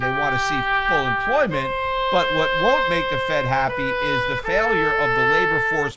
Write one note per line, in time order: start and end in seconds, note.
0.00 1.47 G4
1.50 3.68 C5
3.68 4.42 B4
4.43 5.91 A4